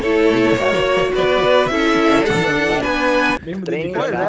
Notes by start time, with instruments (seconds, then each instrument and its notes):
0.00 cello A3, viola E4, violin A4 C#5
0.54 cello A#3, viola F#4, violin C#5
1.14 cello B3, violin B4 D5
1.66 cello C#4, viola E4, violin A4 E5
2.25 cello D4, viola D4, violin F#5
2.81 cello B3, violin B4 G#5